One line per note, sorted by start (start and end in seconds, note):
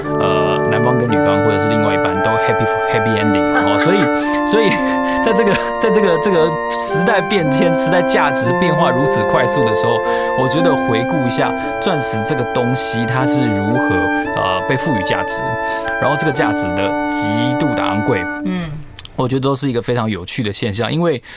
0.00 1.05 D3
0.00 1.09 F#4
0.00 1.09 D5
0.07 1.08 A3
1.08 2.13 D4
1.08 4.23 A4
1.08 2.14 D5
1.08 2.14 F#5
2.14 3.19 C#4
2.14 3.19 E5
2.14 3.18 G5
3.18 4.76 D4
3.18 7.39 D5
3.18 4.21 F#5
4.21 7.41 F4
4.21 5.26 A5
4.76 5.29 C4
5.28 5.83 A#3
5.28 6.86 A#5
5.84 6.35 A3
6.35 6.87 A#3
6.87 7.39 G3
6.87 8.45 G5
7.39 8.43 C4
7.39 8.43 E4
7.39 11.34 C5
8.43 8.96 F3
8.43 11.06 F4
8.43 10.56 A5
8.99 9.52 G3
9.52 10.03 A3
10.03 10.56 A#3
10.56 11.61 C4
10.56 13.19 G5
11.10 13.19 E4
11.35 11.61 A#4
11.61 13.17 C#4
11.61 18.45 A4
13.17 14.22 D4
13.17 14.24 D4
13.17 13.72 F#5
13.73 14.25 G5
14.24 16.34 C#4
14.24 14.77 E4
14.24 15.82 A5
14.78 15.27 D4
15.27 16.33 E4
15.83 16.35 G5
16.34 18.45 D4
16.34 18.49 D4
16.34 18.45 F#5